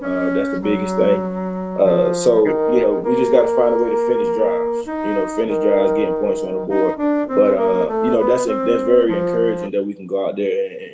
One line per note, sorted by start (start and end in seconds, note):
0.00 0.61 C#4
0.62 1.83 F#3
1.83 2.43 F3
2.43 3.02 D#3
3.02 4.84 A#3
4.85 5.46 D#4
5.46 6.67 D#3
6.68 6.97 D#4
6.97 7.27 D4
7.27 7.56 C4
7.56 7.87 A#3
7.87 8.17 A3
8.18 8.46 B3
8.46 9.07 C4
9.08 9.69 F3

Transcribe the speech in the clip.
Uh, that's the biggest thing. Uh, so you know, we just got to find a way to finish drives. You know, finish drives, getting points on the board. But uh, you know, that's that's very encouraging that we can go out there and,